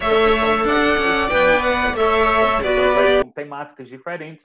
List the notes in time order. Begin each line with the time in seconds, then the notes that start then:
0.00 A3 A4 C#5 E5
0.64 D4 D5 F#5
0.97 C#4
1.29 B3 B4 G5
1.63 F#5
1.93 A3 A4 C#5 E5
2.62 B3 F#4 B4 D5
2.94 G4